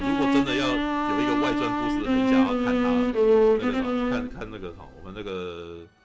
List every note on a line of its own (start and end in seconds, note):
0.00 0.45 C#4
0.45 2.03 D4
2.05 2.45 C4
2.45 3.13 B3
3.14 3.59 A3
3.62 3.72 B3
3.72 3.82 C4
3.82 4.28 B3